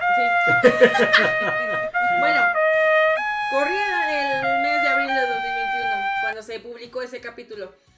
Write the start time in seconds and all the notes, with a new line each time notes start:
0.00 F5
0.63 D#5
1.93 F5
2.54 D#5
3.16 G#5
4.42 F5
5.07 G5